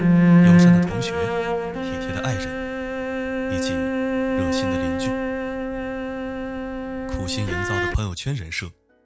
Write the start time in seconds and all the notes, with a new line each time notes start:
0.00 F3
0.87 A#3
1.74 C4
7.49 F4